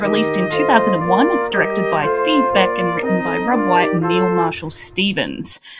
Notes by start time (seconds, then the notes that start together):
0.00 D#3 G4 A#4 D#5
0.50 A3 F4 C5
1.00 A#3 A#4 D5
1.51 G3 G4 D#5
2.01 A3 F4 C5
2.52 A#3 D5
2.77 A#4
3.02 C4 D#4 D#5
3.23 A4
3.50 D4 F4 A#4 D5
3.74 D#4 G4
4.01 F4 A4 C5